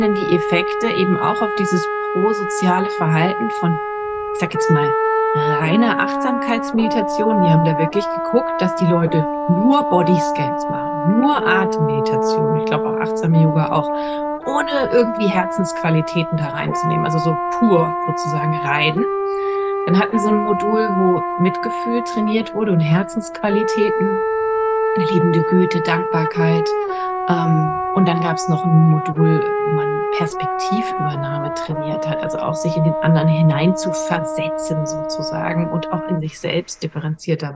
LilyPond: \new Staff \with { instrumentName = "trombone" } { \time 4/4 \tempo 4 = 53 gis'1 | a'4 cis'4 d'4 e'4 | d'2 a4.~ a16 d'16~ | d'8. e'2 f'4~ f'16~ |
f'8. g'4 f'2 e'16~ | e'8. a'2~ a'8 gis'8 fis'16~ | fis'4.~ fis'16 gis'4 fis'8. e'8 | dis'1 | }